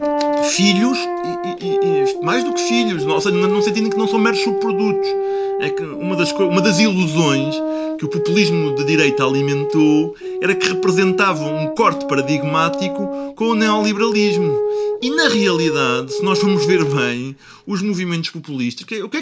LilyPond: \new Staff \with { instrumentName = "horn" } { \time 4/4 \tempo 4 = 112 d'4 f'2 g'4 | f'4. g'8 gis'4 g'4~ | g'2. d'4~ | d'4 dis'2 gis'4~ |
gis'2. fis'4~ | fis'4 dis'4 cis'2~ | cis'4 dis'4 gis'2 | ais'2 gis'2 | }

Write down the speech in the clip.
filhos e, e- e- mais do que filhos, ou seja, no sentido em que não são meros subprodutos. É que uma das, uma das ilusões que o populismo de direita alimentou era que representavam um corte paradigmático com o neoliberalismo. E na realidade, se nós formos ver bem, os movimentos populistas, que- o que é